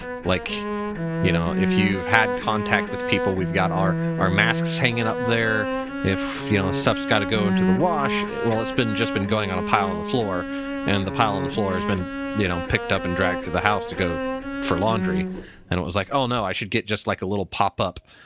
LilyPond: \new Staff \with { instrumentName = "cello" } { \time 4/4 \tempo 4 = 125 b8 ais8 gis4 e4 fis4 | b4 gis4 b4 e4~ | e2~ e16 b4 c'8.~ | c'16 cis'4 cis4 cis'4 fis8.~ |
fis16 gis4 ais8 c'8 cis'4 gis8.~ | gis4~ gis16 cis'4.~ cis'16 cis4 | gis4 cis'4 c'8 ais8 c'4 | ais4 c'4 cis'4 fis4 | }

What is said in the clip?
like you know, if you've had contact with people, we've got our our masks hanging up there. If you know stuff's got to go into the wash, well, it's been just been going on a pile on the floor, and the pile on the floor has been you know picked up and dragged through the house to go for laundry. And it was like, oh no, I should get just like a little pop up